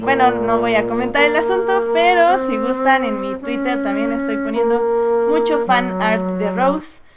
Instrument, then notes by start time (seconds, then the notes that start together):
bassoon
0.00 A#2
1.15 A#3
2.25 C4
3.41 C#4
4.53 A#3
5.66 F#3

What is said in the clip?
bueno, no voy a comentar el asunto, pero si gustan, en mi Twitter también estoy poniendo mucho fan art de Rose.